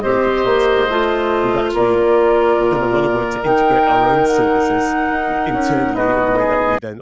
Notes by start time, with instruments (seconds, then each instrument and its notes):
0.00 bassoon C4, clarinet G4, oboe C5, flute D#5
0.45 bassoon A#3
0.89 bassoon A3, clarinet F4
1.73 bassoon A#3, oboe A#4, flute D5
2.57 bassoon A#2
3.43 bassoon D#3, clarinet D#4, flute G5
4.27 flute F#5
5.09 bassoon D#4
5.52 bassoon C#4
5.94 bassoon B3, oboe F#4, flute D#5
6.38 oboe G#4